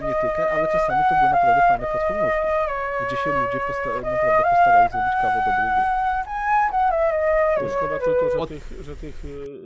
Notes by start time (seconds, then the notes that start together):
0.00 D#5
0.89 F#5
1.32 F5
1.78 D#5
2.67 C#5
4.02 D#5
4.43 F5
4.91 F#5
6.26 G#5
6.71 F#5
6.90 E5
7.11 D#5
7.56 C#5
8.00 B4